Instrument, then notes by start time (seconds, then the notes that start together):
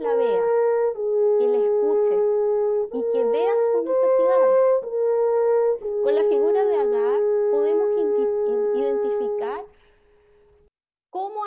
horn
0.00 A#4
0.95 G#4
2.90 A#4
3.85 C5
4.83 A#4
5.81 G#4